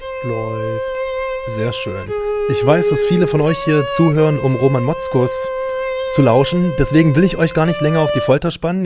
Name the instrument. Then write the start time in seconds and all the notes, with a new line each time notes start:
violin
0.00 C5
2.07 G#4
3.44 C#5
4.15 C5
7.64 D5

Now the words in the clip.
läuft. Sehr schön. Ich weiß, dass viele von euch hier zuhören, um Roman Motzkus zu lauschen. Deswegen will ich euch gar nicht länger auf die Folter spannen.